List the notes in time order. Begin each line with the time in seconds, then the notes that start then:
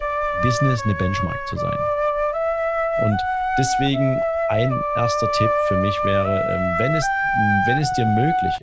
0.00 D5
0.76 C#5
1.55 D5
2.32 E5
3.10 F#5
3.92 E5
4.70 D5
6.24 E5
7.01 G5
7.80 F#5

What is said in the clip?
Business eine Benchmark zu sein. Und deswegen ein erster Tipp für mich wäre, ähm, wenn es, wenn es dir möglich